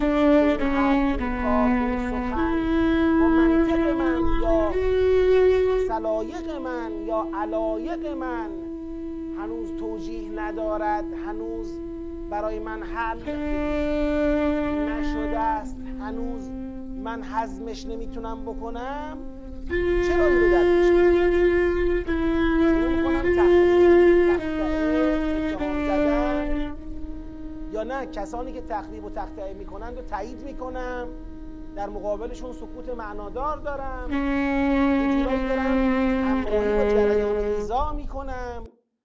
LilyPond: \new Staff \with { instrumentName = "viola" } { \time 4/4 \tempo 4 = 51 d'8 cis'8 b4 e'2 | fis'4 e'2.~ | e'2.~ e'16 d'8.~ | d'4~ d'16 c'2~ c'8.~ |
c'8. f'2 e'4 f'16~ | f'8. dis'4 d'4 dis'4~ dis'16~ | dis'1~ | dis'4 cis'4 c'4 gis4 | }